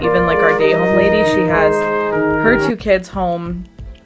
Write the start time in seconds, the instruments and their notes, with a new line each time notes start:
0.00 tuba A#3, trombone F4, horn A#4, trumpet D5
0.30 tuba G#3
0.59 tuba G3, trombone D#4, trumpet D#5
0.91 tuba F3
1.22 tuba D#3
1.52 tuba G#3, trumpet C5
1.79 horn G#4
2.11 tuba D#3, trumpet A#4
2.42 horn G4
2.58 trombone C#4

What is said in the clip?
Even like our day home lady, she has her two kids home